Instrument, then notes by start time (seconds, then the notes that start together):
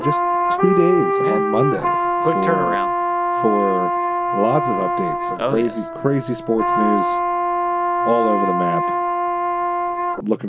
trombone
0.00 F4
0.58 G4
1.82 F4
5.41 E4
6.58 F4